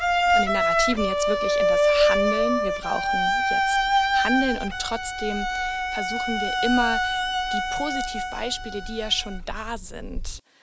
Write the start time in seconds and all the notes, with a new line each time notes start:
0.00 F5
0.46 E5
0.96 D5
2.82 G5
4.70 F#5